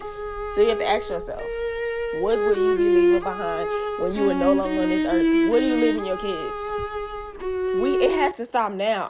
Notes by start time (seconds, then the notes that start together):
0.00 G#4
1.38 A#4
2.31 G#4
2.54 F#4
2.76 F4
3.21 G#4
4.15 C#4
4.64 D#4
5.09 E4
5.51 D#4
5.97 G#4
7.41 F#4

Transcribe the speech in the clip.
So you have to ask yourself, what will you be leaving behind when you are no longer on this earth? What are you leaving your kids? We it has to stop now.